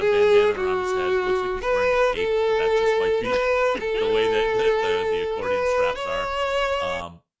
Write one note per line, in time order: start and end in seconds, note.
0.00 0.54 G#4
0.56 1.61 F#4
1.61 2.15 B4
2.16 3.23 A4
3.23 3.77 B4
3.79 5.42 A4
5.42 5.95 B4
5.95 7.02 C#5